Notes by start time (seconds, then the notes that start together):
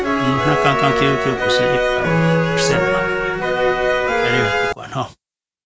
0.00 C#4 G#4 C#5 E5
0.39 B3
0.69 A#3 F#4
1.37 B3 B4 D#5
2.03 E3 G#4 C#5
2.71 F#3 F#4 A#4
3.39 B3 B4 D#5
4.06 A#3 G#4 F5
4.39 G#3